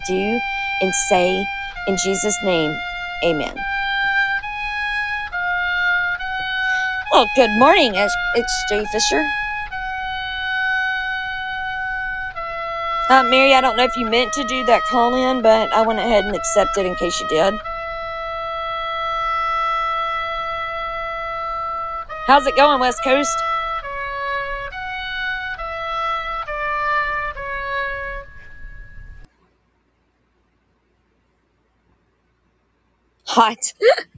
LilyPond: \new Staff \with { instrumentName = "oboe" } { \time 4/4 \tempo 4 = 68 g''2 f''2 | g''4 gis''4 f''4 fis''4 | gis''4 f''8 fis''8 gis''4 fis''4~ | fis''2 e''2 |
dis''4. e''8 fis''8 e''8 dis''4 | e''1~ | e''4 dis''4 e''4 cis''4 | fis''4 e''4 d''4 cis''4 | }